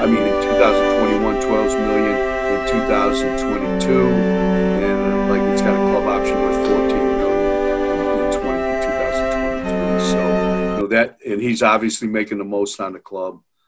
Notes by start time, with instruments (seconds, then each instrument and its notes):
0.00 cello B3, viola D4, violin G4 D5
1.21 cello C4, viola C4, violin E5
3.59 cello F#3, violin A4 D5
4.80 cello G3, viola B3, violin G4
5.99 cello A3, viola C4
7.19 cello B3, viola D4
8.40 cello C4, viola C4, violin E5
9.62 cello F#3, violin A4 D#5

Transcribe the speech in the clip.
I mean, in 2021, 12 million in 2022, and uh, like he's got a club option worth 14 million in in 20 in 2023. So you know that, and he's obviously making the most on the club.